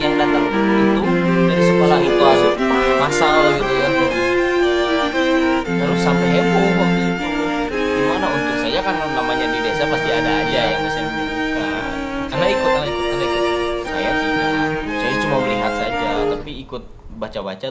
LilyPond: <<
  \new Staff \with { instrumentName = "violin" } { \time 4/4 \tempo 4 = 117 ais'2 c''2 | d''4 e''4 f''4 g''4 | gis''8 g''2~ g''8 f''4~ | f''2. gis''4~ |
gis''4 g''2.~ | g''1 | a''4 ais''2 g''4~ | g''4 gis''4 f''2 | }
  \new Staff \with { instrumentName = "violin" } { \time 4/4 f'4 e'4 f'8 g'8 a'4 | gis'4 g'4 f'4 c''4~ | c''4 d''4 c''8 ais'8 a'4~ | a'2 ais'4 gis'4 |
ais'1~ | ais'1 | c''4 d''2 ais'4~ | ais'4 c''2 ais'8 gis'8 | }
  \new Staff \with { instrumentName = "viola" } { \time 4/4 d'4 ais4 c'4 f'4~ | f'4 c'8 c''8 ais'8 gis'8 g'8 e'8 | f'4. e'16 d'16 e'4 c'4~ | c'2 d'4 dis'4 |
ais4 dis'2.~ | dis'1~ | dis'4 f'2 dis'4~ | dis'2. d'4 | }
  \new Staff \with { instrumentName = "cello" } { \time 4/4 ais8 a8 g4 f2 | b4 c'4 d'4 e'8 c'8 | f'4 ais4 c'4 f4~ | f2 ais4 c'4 |
d'4 dis'2 dis4~ | dis2 dis'4 cis'4 | c'4 ais2 dis'4 | dis4 gis2 ais4 | }
>>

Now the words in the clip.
yang datang itu dari sekolah itu kesurupan. Masal gitu ya. Betul. Hmm. Dan sampai heboh waktu itu gimana untung saja kan namanya di desa pasti ada aja iya. yang bisa menyembuhkan anda Saya- ikut anda ikut anda ikut saya tidak Saya cuma melihat saja, tapi ikut baca-baca